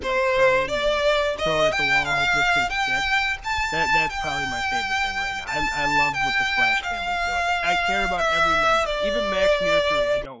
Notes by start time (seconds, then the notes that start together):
0.02 C5
0.68 D5
1.38 D#5
1.71 G5
2.05 F5
2.69 G5
3.43 A5
4.09 G5
5.47 A5
6.13 G5
6.83 F5
8.18 E5
8.85 D5